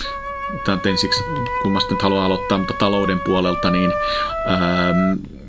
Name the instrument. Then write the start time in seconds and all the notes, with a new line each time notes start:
flute
0.02 C#5
0.86 B4
2.55 C#5
3.43 D5
4.28 E5